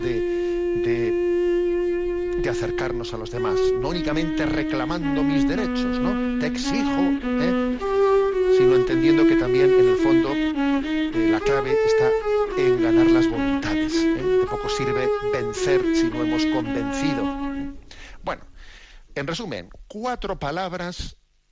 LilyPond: \new Staff \with { instrumentName = "viola" } { \time 4/4 \tempo 4 = 108 f'1~ | f'2 fis'4 dis'4~ | dis'4 cis'4 b2 | cis'4 b4 g'4 fis'4 |
e'4 fis'4 e'8 dis'8 cis'8 dis'8 | e'8 gis'8 a'4 gis'8 fis'8 e'4 | cis'8 dis'8 e'8 fis'8 gis'2 | fis'8 e'8 dis'4 cis'2 | }